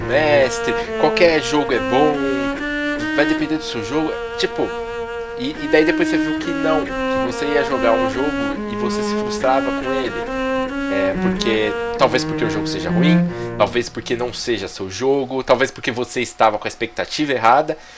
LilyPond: \new Staff \with { instrumentName = "cello" } { \time 4/4 \tempo 4 = 140 ais,4 ais4 a4 ais4 | c'4 cis'4 d'4 dis'4 | ais1~ | ais4 dis'2 cis'4 |
c'4 ais4 c'4 cis'4 | gis2 cis'4 c'8 ais8 | c'4 cis'4 fis8 gis8 ais4 | dis2 f4 ais,4 | }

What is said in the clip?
mestre, qualquer jogo é bom, vai depender do seu jogo. Tipo, e, e daí depois você viu que não, que você ia jogar um jogo e você se frustrava com ele. É, porque talvez porque o jogo seja ruim, talvez porque não seja seu jogo, talvez porque você estava com a expectativa errada,